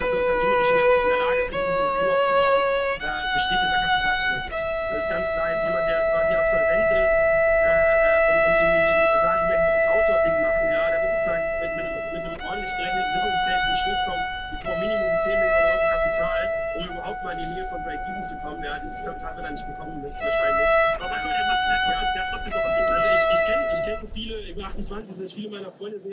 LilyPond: \new Staff \with { instrumentName = "violin" } { \time 4/4 \tempo 4 = 80 b'2 cis''2 | fis''2 e''2~ | e''1~ | e''1~ |
e''8 fis''2. e''8~ | e''2~ e''8 fis''4.~ | fis''2. e''4 | fis''2 e''2 | }